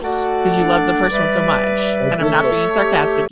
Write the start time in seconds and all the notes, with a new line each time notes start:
0.00 A3 F#4 D5 F#5
0.56 D4
1.10 G3 B4 E5
2.18 A3 A4 C#5
2.74 G4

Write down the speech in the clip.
because you loved the first one so much. I and I'm not love- being sarcastic.